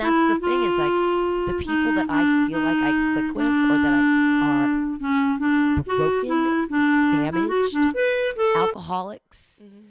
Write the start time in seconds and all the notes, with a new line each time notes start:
0.02 E4
0.40 F4
1.65 D#4
2.08 D4
2.50 D#4
3.35 D4
5.00 C#4
5.38 D4
5.86 F#4
6.26 E4
6.68 D4
7.29 E4
7.47 F#4
7.71 D4
7.93 B4
8.35 A4